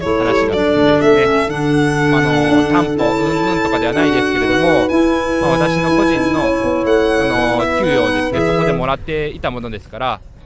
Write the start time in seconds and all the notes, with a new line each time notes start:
0.00 A3 E4 A4 C#5
0.27 G3
0.51 F#3 D4 D5
0.74 D3
1.01 A3 E5
1.21 C#4
1.47 D3 D4 F#5
2.48 D4
2.95 C#4 E4 A5
3.91 D4 F#4 F#5
4.40 D#4 B4
4.89 E4 G#5
5.41 E3
5.88 E4
6.14 D#4
6.35 C#4 C#5
6.63 B3
6.84 A3 F#5
7.34 B3 B4
7.59 E5
7.83 D#4 F#5
8.31 E3 G#4 E5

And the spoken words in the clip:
話が進んでですね、まあの担保うんぬんとかではないですけれども、まあ、私の個人の、あの給与をですねそこでもらっていたものですから